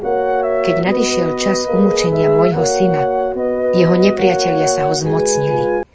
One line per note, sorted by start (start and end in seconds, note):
0.00 0.85 A#3
0.00 1.67 F#4
0.00 0.83 C#5
0.00 0.42 F#5
0.42 0.84 E5
0.83 1.67 B3
0.83 2.50 B4
0.83 2.10 D#5
1.67 2.08 A#3
1.67 2.52 G#4
2.11 2.53 G#3
2.11 2.51 E5
2.51 3.34 A#3
2.51 5.45 F#4
2.51 3.36 C#5
2.51 3.34 F#5
3.34 4.18 B3
3.34 4.15 B4
3.34 4.17 D#5
4.15 5.02 A#3
4.15 4.98 C#5
4.15 5.01 F#5
5.01 5.83 G#3
5.01 5.83 B4
5.01 5.83 G#5
5.45 5.83 F4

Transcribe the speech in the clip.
Keď nadišiel čas umúčenia môjho syna, jeho nepriatelia sa ho zmocnili.